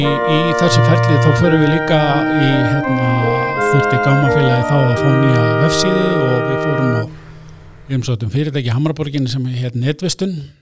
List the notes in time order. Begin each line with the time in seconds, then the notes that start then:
0.00 A#3 F4 A#4 D5
0.70 A#2
1.42 D#3 D#4 G5
2.10 D#4
2.50 D4
2.83 C4 C5
3.22 A#3
3.55 G#3 F5
4.24 A#3 D4 A#4
4.59 D#5
4.93 D#3 G4